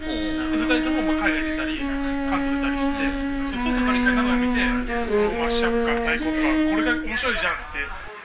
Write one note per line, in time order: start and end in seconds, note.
0.00 1.76 D#4
1.78 3.53 C#4
3.53 4.86 B3
4.88 5.08 A#3
5.08 5.30 G#3
5.31 6.19 A#3
6.19 7.07 D#4